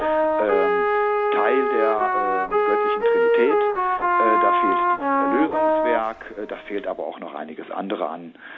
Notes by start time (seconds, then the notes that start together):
0.00 D#4
0.48 G#4
1.99 F#4
2.51 G#4
3.00 A#4
3.49 G#4
3.75 F#4
4.01 F4
4.99 C#4
5.52 D#4